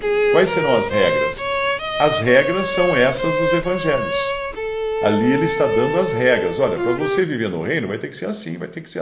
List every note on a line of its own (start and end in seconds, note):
0.01 0.45 G#4
0.45 0.89 A#4
0.89 1.34 C5
1.37 1.79 C#5
1.79 2.24 D#5
2.25 3.15 C#5
3.17 3.62 C5
3.63 4.53 C#5
4.55 6.76 A4
6.76 6.99 F4
6.99 7.21 G4